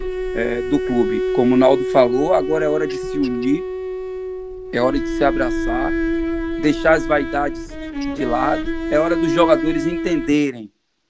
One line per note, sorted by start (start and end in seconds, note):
0.00 4.78 F#4
4.78 7.66 E4
7.69 7.93 D#4
7.93 8.17 C#4
8.18 8.64 D#4
8.64 10.32 E4